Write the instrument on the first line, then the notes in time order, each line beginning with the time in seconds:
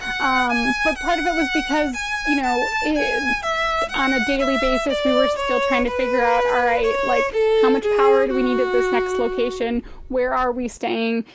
violin
0.00 F#5
0.49 G#5
0.95 F#5
1.93 G#5
2.42 A5
2.95 G#5
3.42 E5
3.88 F#5
4.39 E5
4.89 D5
5.36 C#5
5.86 B4
6.82 C#5
7.33 A4
7.82 G#4
8.29 F#4